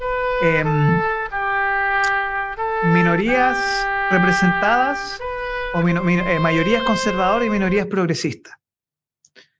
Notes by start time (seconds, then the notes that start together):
0.00 B4
0.64 A4
1.30 G4
2.57 A4
3.26 G4
5.19 B4
5.86 C5